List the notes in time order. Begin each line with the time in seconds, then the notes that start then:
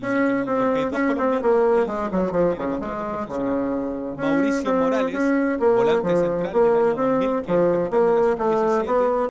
0.01 C#4
0.46 C4
0.92 C#4
1.18 C4
1.42 A#3
1.86 G#3
2.11 F#3
2.31 F3
2.57 C#3
2.80 G#3
3.28 C#3
4.16 C#4
4.64 C4
5.12 C#4
5.59 A#3
6.02 F3
6.52 A#3
6.95 C4
7.47 F3
7.90 A#3
8.38 A3
8.86 B3